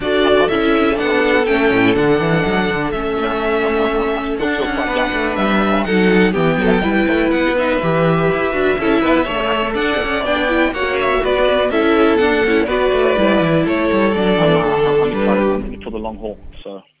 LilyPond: <<
  \new Staff \with { instrumentName = "violin" } { \time 4/4 \tempo 4 = 123 d''4 e''4 fis''4 g''4 | fis''2 e''2~ | e''4 fis''2 e''4 | fis''4 g''2 fis''8 e''8~ |
e''1 | fis''4 g''4 fis''8 e''8 d''4 | e''4 fis''4 d''2 | cis''4 d''4 a'4 b'4 | }
  \new Staff \with { instrumentName = "violin" } { \time 4/4 a'1~ | a'1~ | a'2 b'2 | a'4 g'8 a'8 b'2~ |
b'2 a'8 b'8 cis''4 | d''2 cis''4 b'4 | a'2 b'2 | a'2.~ a'8 g'8 | }
  \new Staff \with { instrumentName = "viola" } { \time 4/4 fis'4 e'4 d'4 cis'4 | d'2 cis'2~ | cis'4 d'2. | dis'4 b4 e'4. dis'8 |
g'4. fis'8 e'4 a'4~ | a'4 d'8 e'8 fis'2 | e'4 d'8 e'8 fis'4 e'4~ | e'4 d'2. | }
  \new Staff \with { instrumentName = "cello" } { \time 4/4 d'4 cis'4 b4 a8 a,8 | d8 e8 fis8 d8 a2~ | a4 d'8 cis'8 b8 a8 g4 | fis4 e8 fis8 g8 a8 b4 |
e4 e'8 d'8 cis'8 b8 a4 | d'8 cis'8 b4 ais4 b4 | cis'4 d'8 cis'8 b8 a8 g8 e8 | a8 g8 fis8 e8 d4 g4 | }
>>